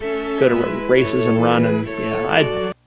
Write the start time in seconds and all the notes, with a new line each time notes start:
0.00 A3 C#4 A4 E5
0.44 G#3 B3 B4
0.68 E4
0.92 A3 C#5
1.15 A4
1.37 E3 B4
1.61 G#4
1.83 A3 A4 C#5
2.29 G#3 F#4 D5
2.53 F#3